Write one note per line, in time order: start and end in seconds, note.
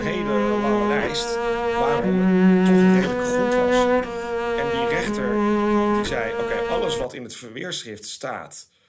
0.00 1.00 G#3
1.06 2.02 A#3
2.02 3.02 F#3
3.05 4.04 B3
4.04 5.04 A#3
5.05 6.05 G#3
6.06 7.05 A#3